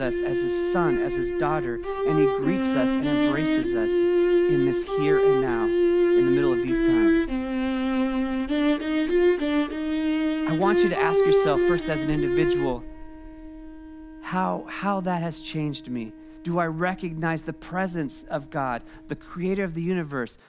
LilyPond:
\new Staff \with { instrumentName = "viola" } { \time 4/4 \tempo 4 = 99 f'2. g'4 | c'4 d'8 dis'8 f'2 | g'4 f'2 e'4 | c'2 d'8 dis'8 f'8 d'8 |
dis'4. f'8 g'4 f'8 dis'8 | f'4 dis'2.~ | dis'1~ | dis'1 | }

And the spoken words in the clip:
us as His son, as His daughter, and He greets us and embraces us in this here and now, in the middle of these times. I want you to ask yourself, first as an individual, how, how that has changed me. Do I recognize the presence of God, the creator of the universe,